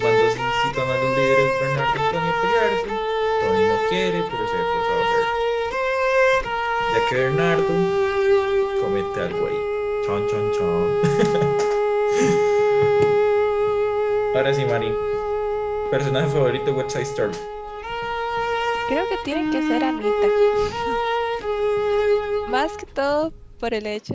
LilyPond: \new Staff \with { instrumentName = "violin" } { \time 4/4 \tempo 4 = 84 a'8 ais'8 c''4. ais'16 a'16 ais'4 | a'2 ais'2 | c''4 ais'4 g'2~ | g'4 gis'2.~ |
gis'1~ | gis'1~ | gis'4 ais'2 dis'4 | gis'4 ais'4 gis'2 | }